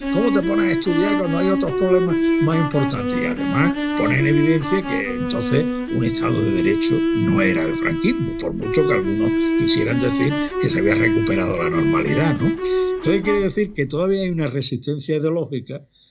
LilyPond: \new Staff \with { instrumentName = "viola" } { \time 4/4 \tempo 4 = 143 cis'4 e'4 d'4 cis'4 | fis'4 e'4 d'8 cis'8 b4 | cis'4 d'4 e'4 d'8 cis'8 | b2 e'2~ |
e'1~ | e'8 fis'4 e'2 cis'8~ | cis'8 d'8 fis'8 e'2 fis'8 | e'8. d'8. e'8 fis'4 e'8 d'8 | }